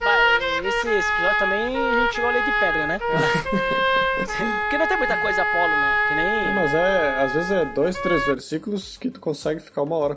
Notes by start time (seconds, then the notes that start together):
0.00 A#4
0.40 C5
0.63 A#4
0.85 G#4
1.74 A#4
2.13 G#4
3.00 A#4
3.44 C5
4.27 G#4
7.93 C#5